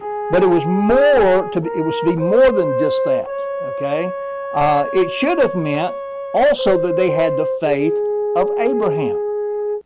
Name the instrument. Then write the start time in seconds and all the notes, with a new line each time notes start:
horn
0.00 G#4
1.63 A#4
2.18 C5
3.24 C#5
6.55 C5
7.63 G#4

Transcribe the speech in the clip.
But it was more to be, it was to be more than just that. Okay? Uh, it should have meant also that they had the faith of Abraham.